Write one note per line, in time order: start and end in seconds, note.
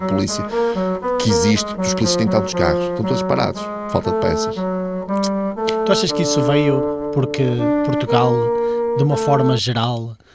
0.00 0.24 F#3
0.28 0.50 G#3
0.50 0.74 A#3
0.74 0.99 F#3
1.01 1.26 B3
1.28 1.53 A#3
1.54 1.76 G#3
1.76 2.02 F#3
2.02 2.25 F3
2.25 2.50 F#3
2.52 3.01 F3
3.01 3.52 F#3
3.54 4.02 G#3
4.02 4.53 A3
4.55 5.06 F#3
5.07 5.55 G3
5.55 6.05 A3
6.07 7.56 D3
7.56 8.06 D4
8.06 9.07 A#3
9.09 9.59 A3